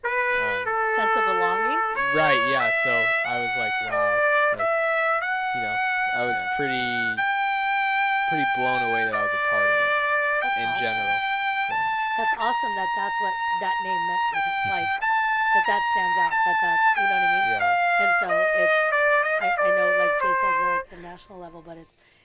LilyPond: \new Staff \with { instrumentName = "trumpet" } { \time 4/4 \tempo 4 = 92 b'4 a'2 cis''4 | e''4 fis''4 d''4 e''4 | fis''2. g''4~ | g''2 d''2 |
g''2 a''4 ais''4~ | ais''2 g''4 a''4 | ais''4 a''4 g''4 f''4 | dis''4 d''8 dis''16 f''16 d''4 c''4 | }